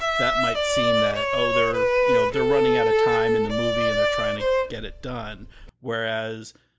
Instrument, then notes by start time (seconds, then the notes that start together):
violin
0.00 E5
0.55 D5
1.15 C#5
1.73 B4
2.32 A4
3.49 D5
4.39 C5